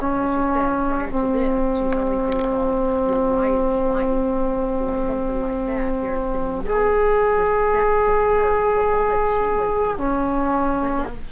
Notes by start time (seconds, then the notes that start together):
0.00 C#4
1.09 C4
6.65 G#4
9.97 C#4